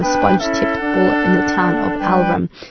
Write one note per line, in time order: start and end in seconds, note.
0.00 0.38 B3
0.00 0.40 D4
0.00 0.39 B4
0.00 0.39 G5
0.38 0.78 C#4
0.38 0.80 E4
0.38 1.99 A4
0.38 0.76 E5
0.76 1.58 D4
0.76 1.96 F#5
0.83 2.36 D4
1.58 1.98 D3
1.99 2.36 G3
1.99 2.36 B4
1.99 2.36 G5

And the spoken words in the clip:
a sponge-tipped bullet in the town of Al-Ram,